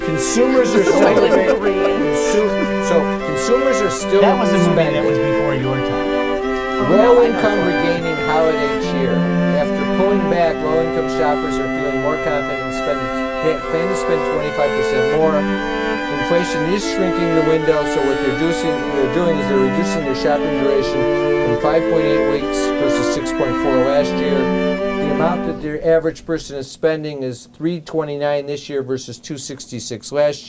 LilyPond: <<
  \new Staff \with { instrumentName = "violin" } { \time 4/4 \tempo 4 = 75 c''2 d''2 | e''4 d''4 c''4 d''4 | e''4 g''4 f''8 e''8 d''4~ | d''4 e''2.~ |
e''2 fis''4 g''4~ | g''4 e''4 fis''2 | e''4. d''4. c''4 | d''4 e''4 d''2 | }
  \new Staff \with { instrumentName = "violin" } { \time 4/4 g'4 a'4 g'8 a'8 b'4 | c''4 b'4 a'4 g'4~ | g'2 a'2 | g'1~ |
g'4 c''2 b'4~ | b'4 a'2 b'4~ | b'4 a'2. | g'8 f'8 e'4 a'4 g'4 | }
  \new Staff \with { instrumentName = "viola" } { \time 4/4 e'2 d'4 g'4~ | g'4. f'8 e'4 d'4 | c'4 d'4 c'2 | b4 c'2.~ |
c'4 g'4 a'4 d'4~ | d'4 e'4 d'2~ | d'4 cis'4 f'4 e'4 | d'4 c'2 b4 | }
  \new Staff \with { instrumentName = "cello" } { \time 4/4 c'8 b8 a4 b4 g4 | c'4 g4 a4 b4 | c'4 b4 a4 f4 | g4 c2. |
c'4 b4 a4 g8 a8 | b4 cis'4 d'8 cis'8 b8 a8 | g4 a4 d4 a4 | b4 c'4 fis4 g4 | }
>>